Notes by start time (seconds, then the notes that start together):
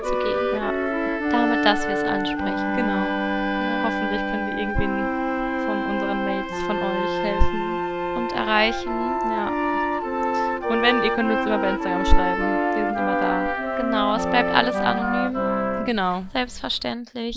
0.00 B3 F#4 B4 D5
0.30 G4
0.58 C#4 F#4 A4 E5
0.90 E4
1.19 D4 F#5
1.76 D3
2.36 G3 B4 G5
4.73 C4 E4 C5
6.48 F3 F4 A5
8.25 F4
8.52 G5
8.83 E4 A5
9.42 D4 D5 A#5
10.00 C4 A4 A5
10.59 A#3 D5 G5
11.18 C4 E4 C5
11.48 A#4
11.78 C#4 A4 A5
12.35 D4 F4 F5
12.93 B3 D4 G4
13.55 C4 E5
14.13 F3 A4 D5
14.71 G3 B3 G4
15.00 F4
15.31 C3 G3 E4 C5